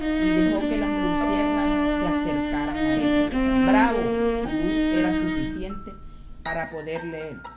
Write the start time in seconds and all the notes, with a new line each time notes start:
0.00 D#4
0.60 D4
2.75 D#4
3.00 D4
3.32 C4
3.90 A#3
4.47 D#4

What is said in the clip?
y dejó que las luciérnagas se acercaran a él. Bravo, su luz era suficiente para poder leer.